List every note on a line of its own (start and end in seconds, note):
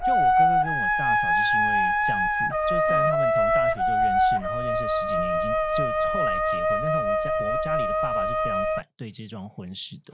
0.00 0.63 F#5
0.63 2.51 G#5
2.51 3.10 D#5
3.10 3.73 E5
3.76 4.39 F#5
4.40 8.81 D#5